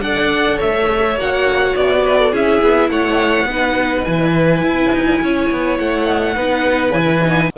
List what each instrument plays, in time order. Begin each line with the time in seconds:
0.00 cello D4, viola A4, violin D5 F#5
0.56 cello A3, violin C#5 E5
1.16 cello A#3, viola F#4, violin F#5
1.76 cello B3, violin D5
2.03 violin B4
2.18 violin A4
2.31 cello C#4, viola E4, violin G#4 E5
2.61 cello B3
2.89 cello A3, violin C#5 F#5
3.44 cello B3, viola D#4, violin B4
4.04 cello E3, viola E4, violin G#5
4.62 cello E4
4.92 cello D#4
5.21 cello C#4, violin C#5
5.51 cello B3
5.78 cello A3, violin F#5
6.35 cello B3, viola D#4, violin B4
6.92 cello E3, viola E4, violin G#5
7.23 viola D#4